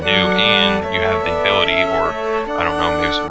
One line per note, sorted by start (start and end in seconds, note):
0.00 0.41 F#3
0.00 3.28 A4
0.00 0.82 D5
0.00 0.81 F#5
0.41 0.82 G3
0.81 1.21 A3
0.81 1.23 C#5
0.81 2.46 E5
1.21 1.62 B3
1.21 1.64 D5
1.63 2.04 C#4
1.63 2.05 E5
2.05 2.45 A3
2.05 2.46 C#5
2.45 3.28 D4
2.45 3.28 D5
2.45 3.28 F#5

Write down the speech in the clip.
new, and you have the ability, or I don't know, maybe some